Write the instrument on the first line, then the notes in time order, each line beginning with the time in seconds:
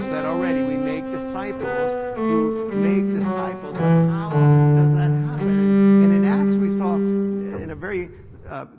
double bass
0.00 C4
1.62 B3
2.16 A3
2.69 G3
3.23 F#3
3.78 E3
4.31 D3
5.38 G3